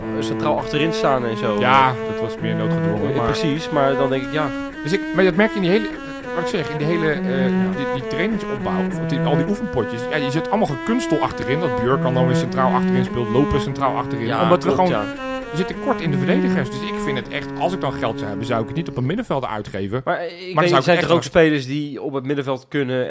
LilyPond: \new Staff \with { instrumentName = "cello" } { \time 4/4 \tempo 4 = 101 a,4 a4 gis4 a4 | e4 a4 b4 cis'4 | dis'4 e'8 dis'8 cis'8 b8 ais8 gis8 | fis4 b8 a8 gis8 fis8 e4 |
b2 e'4 b4 | e4 fis4 gis4 cis4~ | cis4 cis'8 c'8 ais8 gis8 fis4 | gis4 cis2. | }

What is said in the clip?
centraal achterin staan en zo. Ja, dat was meer noodgedwongen. Maar, precies, maar dan denk ik, ja, dus ik, maar dat merk je in die hele, wat ik zeg, in die hele, eh, Ja. die, die trainingsopbouw, of die, al die oefenpotjes. Ja, je zet allemaal gekunstel achterin. Dat Björk kan dan weer centraal achterin speelt, Lopez centraal achterin. ja Omdat klopt, we gewoon, ja. We zitten kort in de verdedigers. Dus ik vind het echt, als ik dan geld zou hebben, zou ik het niet op een middenveld uitgeven. Maar eh, ik zou weet, zijn er ook nog- spelers die op het middenveld kunnen